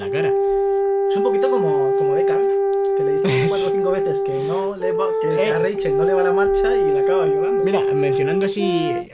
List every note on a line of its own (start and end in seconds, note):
0.00 4.76 G4
4.80 5.73 A4
5.73 8.57 G4
8.57 9.05 F4